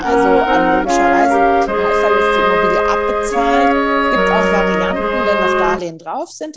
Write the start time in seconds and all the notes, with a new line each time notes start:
0.00 A#3 C#4 A#4 F#5
0.45 C4 D#4
0.83 C#4 F4 G#4 F5
1.29 G4 A#4
1.66 G#3 G#4 C5 D#5
3.30 C#4 C#5 F5
3.72 D#5
4.14 F#3 A#4
4.94 G#3 G#4 C5
5.38 F#4